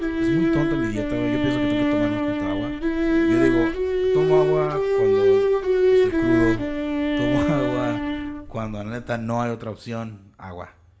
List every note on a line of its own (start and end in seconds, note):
0.00 0.94 E4
0.94 2.81 D4
2.81 3.73 E4
3.73 4.67 F#4
4.70 5.62 G4
5.62 6.09 F#4
6.11 6.58 E4
6.58 8.45 D4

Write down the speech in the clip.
es muy tonta mi dieta, güey. Yo pienso que tengo que tomar más puta agua. ¿Sí? Yo digo, tomo agua cuando estoy crudo, tomo agua cuando la neta no hay otra opción, agua.